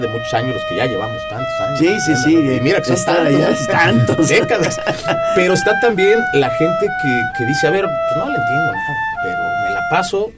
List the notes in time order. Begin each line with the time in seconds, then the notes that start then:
0.00 D#5
1.36 E5
1.84 F#5
2.33 D#5
5.01 E5
5.46 G5
5.95 F#5
6.42 E5
6.85 F#5
7.31 G5
7.80 E5
8.26 F5
8.72 A5
9.15 F5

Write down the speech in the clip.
de muchos años, los que ya llevamos tantos años. Sí, sí, sí. Y mira que son Está tantos, ya, tantos. décadas. Pero está también la gente que, que dice, a ver, pues no le entiendo nada, pero me la paso